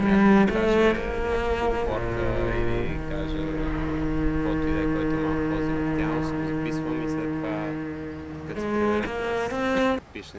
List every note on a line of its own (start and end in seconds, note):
0.00 0.48 G3
0.50 0.95 A3
0.95 1.89 A#3
1.89 2.84 A#2
2.86 8.55 D#3
8.55 9.03 G#3
9.06 9.50 A#3
9.50 9.98 C4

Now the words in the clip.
някой като каже някаква поговорка или каже каквото и да е, което е малко по-завъртяно, си го записвам и след това, като се приверя в нас, пиша